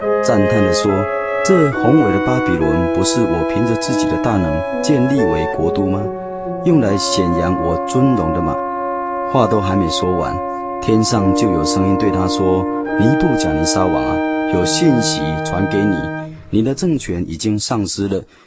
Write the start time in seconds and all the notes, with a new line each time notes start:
0.00 G#3 G#4 C5 D#5
0.84 C#4 C#5 E5
1.71 D#4 F#4 B4 F#5
2.57 E4 G#5
3.83 D#4
4.30 C#4 C#5
4.72 B3
5.14 A3 F#4 A5
5.55 G#3 G#5
6.01 F#3
6.44 F3
6.85 C#4 F4
11.12 D4 A#4
12.84 D#4 G5
14.58 D#3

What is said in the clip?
赞叹地说：“这宏伟的巴比伦不是我凭着自己的大能建立为国都吗？用来显扬我尊荣的吗？”话都还没说完，天上就有声音对他说：“尼布甲尼撒王啊，有信息传给你，你的政权已经丧失了，